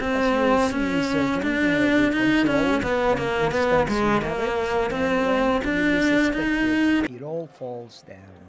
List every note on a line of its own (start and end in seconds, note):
0.00 0.70 C4
0.70 1.41 C#4
1.42 2.12 D4
2.12 2.46 D#4
2.46 2.82 C#4
2.82 3.17 B3
3.17 3.51 A#3
3.51 3.87 B3
3.88 4.21 G#3
4.21 4.90 A#3
4.90 5.61 C4
5.64 6.33 D4
6.33 7.03 D#4